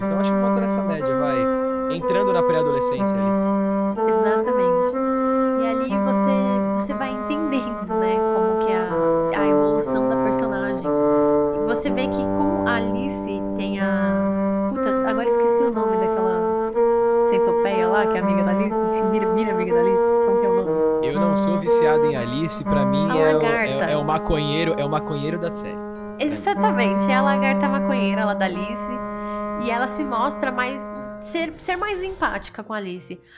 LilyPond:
\new Staff \with { instrumentName = "bassoon" } { \time 4/4 \tempo 4 = 61 g4 c'4 b4 g4 | a8 b8 c'4 g4 gis4 | a4 e8 d8 c4 d4 | g,2 g4 c'8 ais8 |
a4 ais4 a8 g8 a4 | ais4 dis8 g8 ais8 gis8 g8 dis8 | gis2. g4~ | g4 gis2. | }